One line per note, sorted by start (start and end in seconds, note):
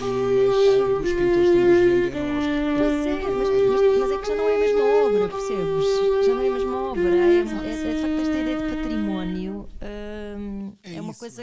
0.00 1.03 G4
1.03 2.10 F4
2.13 3.20 D4
3.21 4.22 G4
4.22 5.29 G#4
5.30 6.91 G4
6.95 7.46 F4
7.46 9.60 D#4